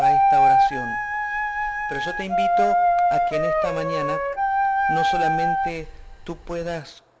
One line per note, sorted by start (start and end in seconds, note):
0.00 0.68 G5
0.68 2.25 G#5
2.29 3.31 F5
3.31 3.65 D#5
3.65 4.34 C#5
4.35 5.74 G5